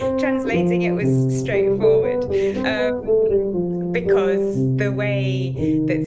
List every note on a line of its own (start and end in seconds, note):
0.00 0.49 C4
0.52 1.01 F3
1.01 1.51 C3
1.52 1.77 G3
1.79 2.02 A3
2.02 2.28 B3
2.28 2.53 G3
2.55 2.76 C4
2.76 3.01 B3
3.06 3.28 A3
3.28 3.53 G3
3.53 4.03 F3
4.05 4.54 G3
4.54 5.55 C3
5.58 6.05 D#3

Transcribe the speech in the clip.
translating it was straightforward. Um, because the way that